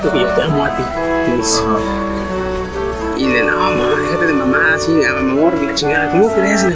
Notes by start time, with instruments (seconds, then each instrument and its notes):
0.00 bassoon F#3, clarinet A3, oboe F#4, flute D5
0.46 bassoon G#3, clarinet B3, oboe E4, flute E5
0.91 bassoon E3, clarinet E4, oboe G#4
1.37 bassoon A3, oboe A4, flute C#5
1.82 bassoon G3
2.28 bassoon F#3, clarinet F#4
2.71 bassoon A3, clarinet G4
2.97 clarinet E4
3.19 bassoon D3, clarinet F#4, flute D5
5.34 bassoon C#4, clarinet E4, flute E5
5.80 clarinet D4, bassoon D4, flute F#5
6.24 bassoon A3, clarinet C#4, flute E5
6.49 oboe G4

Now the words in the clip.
porque yo te amo a ti. Y dice, Ajá. y le, no, mamá, déjate de mamá, así, amor, la chingada, ¿cómo crees? Y la